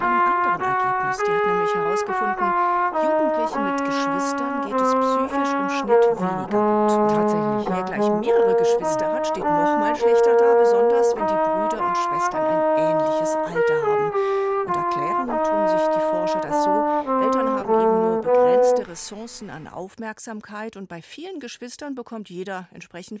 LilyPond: \new Staff \with { instrumentName = "trombone" } { \time 4/4 \tempo 4 = 102 f'4 fis'4 gis'4. fis'8 | f'4 dis'4 cis'2 | c'4 cis'4 ais8 fis8 gis4~ | gis4 fis8 gis8 ais4 dis'4 |
d'4 ais2 dis'4 | f'4 dis'2 ais'8 gis'8 | g'4 f'4 dis'2 | d'4 c'4 a4 b4 | }